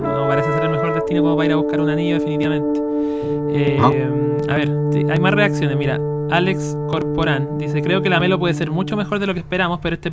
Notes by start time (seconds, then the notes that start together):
0.00 C#4 E4 A4 E5
1.03 D4 F#5
3.22 D3